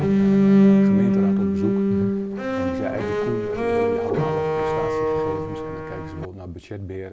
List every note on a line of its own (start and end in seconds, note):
0.00 2.37 G3
2.37 2.97 C4
2.98 3.56 G#3
3.56 4.15 A#3
4.17 6.25 D#3